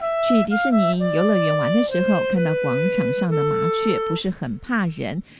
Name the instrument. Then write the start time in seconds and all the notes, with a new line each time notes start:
clarinet
0.00 E5
0.50 F5
0.71 E5
0.99 D5
1.89 C5
2.35 B4
3.29 A4